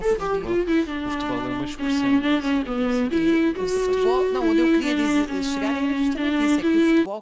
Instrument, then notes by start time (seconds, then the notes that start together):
viola
0.01 A4
0.19 G4
0.47 F4
0.67 E4
0.86 D4
1.79 C#4
2.22 D4
2.41 C#4
2.66 B3
3.10 E4
3.55 F#4
4.41 E4
4.82 D4
5.27 C#4
6.17 D4
6.62 E4